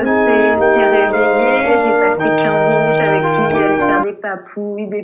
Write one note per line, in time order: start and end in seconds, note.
0.00 0.54 C4
0.00 1.64 D#4
0.00 0.54 G#4
0.00 0.57 G#5
0.54 1.08 A#3
0.54 1.08 G4
0.54 1.12 G5
1.08 1.62 G#3
1.08 1.62 C5
1.08 2.19 F5
1.64 2.14 A#3
1.64 2.17 D4
1.64 4.03 A#4
2.14 3.48 D#3
2.14 3.23 D#4
2.14 4.03 G5
3.23 3.49 F4
3.49 3.76 D#4
3.49 3.80 G4
3.78 4.03 D4
3.78 4.03 F4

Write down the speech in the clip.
s'est, s'est réveillé, j'ai passé 15 minutes avec lui à lui faire des papouilles, des